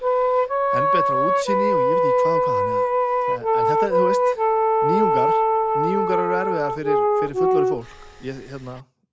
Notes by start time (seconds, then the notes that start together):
0.00 B4
0.47 C#5
1.44 B4
3.39 A4
3.88 B4
4.35 A4
6.80 G#4
7.31 F#4